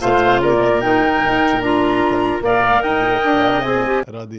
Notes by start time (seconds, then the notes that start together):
0.00 A3 F4 C5 F5
0.41 A#3 A#4 D5
0.80 D#3 D#4 G5
1.24 D#4
1.61 D4 F4 A#5
2.41 A#3 A#4 D5 F5
2.82 D#4 D#5 G5
3.23 D4
3.62 C4 G#4 G#5
3.85 G4